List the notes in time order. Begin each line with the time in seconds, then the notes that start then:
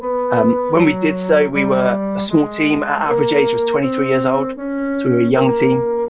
0.00 B3
0.75 F#3
1.53 G3
2.28 G#3
3.06 A#3
3.80 C4
4.56 C#4
5.33 A#3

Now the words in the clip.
Um, when we did so, we were a small team. Our average age was 23 years old, so we were a young team.